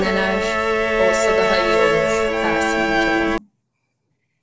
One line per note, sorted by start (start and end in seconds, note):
0.00 3.38 A3
0.00 2.27 A4
0.00 3.38 C#5
0.00 2.30 E5
2.27 3.38 E4
2.27 3.38 G5